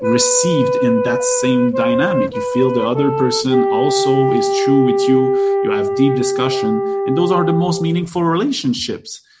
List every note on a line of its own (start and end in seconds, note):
0.00 1.72 B4
1.72 2.29 C5
2.31 2.88 B4
2.91 3.44 A4
3.44 8.06 G4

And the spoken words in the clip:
received in that same dynamic. You feel the other person also is true with you. You have deep discussion. And those are the most meaningful relationships.